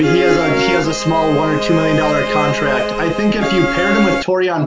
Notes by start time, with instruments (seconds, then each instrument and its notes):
0.00 cello C#4, viola F4, violin G#4 F5
0.39 viola F#4, violin A#4
0.82 cello G#3, viola G#4, violin C5 D#5
3.38 cello C#4, violin C#5 F5